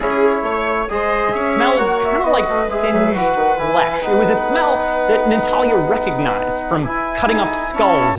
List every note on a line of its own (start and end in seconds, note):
0.00 0.42 C#4
0.00 0.88 E4
0.00 0.44 G#4
0.00 0.90 C#5
0.42 0.87 A3
0.42 0.90 C#5
0.88 1.34 G#3
0.88 1.77 G#4
0.88 1.34 C5
0.88 1.32 D#5
1.32 1.77 C#4
1.32 2.24 C#5
1.32 1.76 E5
1.76 2.21 A#3
1.76 2.67 F#4
1.76 1.99 F#5
2.04 2.25 E5
2.22 2.44 B3
2.22 7.72 B4
2.22 2.69 D#5
2.49 2.67 A3
2.67 2.90 G#3
2.67 3.13 G#4
2.67 3.14 E5
2.93 3.14 F#3
3.13 3.34 E3
3.13 3.58 F#4
3.13 3.58 F#5
3.34 3.56 D#3
3.56 4.01 E3
3.56 4.01 E4
3.56 4.03 G#5
4.01 6.84 B3
4.01 6.81 D#4
4.01 6.82 F#5
6.82 7.25 E4
6.82 8.15 E4
6.82 7.72 G#5
7.25 7.70 D#4
7.73 8.15 C#4
7.73 8.15 C#5
7.73 8.15 A5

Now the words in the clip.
it. It smelled kind of like singed flesh. It was a smell that Natalia recognized from cutting up skulls